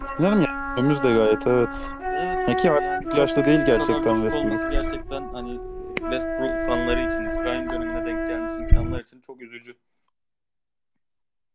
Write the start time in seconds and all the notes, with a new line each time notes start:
0.00 C#4
2.00 F#4
3.04 E4
5.00 F#4
5.99 E4